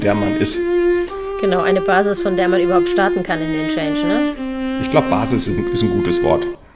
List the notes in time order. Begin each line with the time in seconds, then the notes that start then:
0.00 D#4
0.53 F4
1.09 G4
2.16 F4
3.27 D#4
3.80 D4
4.35 C4
5.45 F4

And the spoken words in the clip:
der man ist. Genau, eine Basis, von der man überhaupt starten kann in den Change, ne? Ich glaube, Basis ist ein, ist ein, gutes Wort.